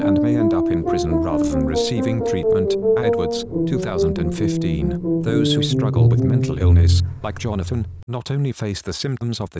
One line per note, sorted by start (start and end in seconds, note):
0.00 0.37 D4
0.37 0.82 E4
0.86 1.08 F4
1.10 1.29 E4
1.29 1.50 D4
1.50 1.72 C4
1.72 1.94 A#3
1.96 2.18 C4
2.20 2.42 A#3
2.42 2.64 A3
2.64 2.82 G3
2.82 3.02 A3
3.02 3.46 A#3
3.52 3.72 E3
3.72 3.94 F#3
3.94 4.16 G3
4.16 4.37 F3
4.37 4.80 E3
4.80 5.03 F3
5.03 5.25 E3
5.27 5.69 D3
5.69 5.91 C3
5.94 6.16 A#2
6.16 6.59 C3
6.59 7.03 F2